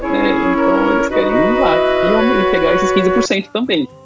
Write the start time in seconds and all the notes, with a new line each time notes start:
0.00 C#4 E4 G#4 C#5
0.57 A#4
1.09 D#4 F#4 B4 D#5
1.63 E4
2.18 F#4 C#5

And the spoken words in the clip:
Né? Então eles querem ir lá e pegar esses 15% também.